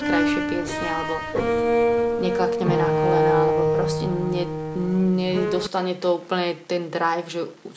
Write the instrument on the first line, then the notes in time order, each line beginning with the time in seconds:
double bass
0.00 D4
0.68 D#4
1.38 A#3
2.66 D#3
5.33 G#3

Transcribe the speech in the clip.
krajšie piesne, alebo neklakneme na kolena, alebo proste ne, nedostane to úplne ten drive, že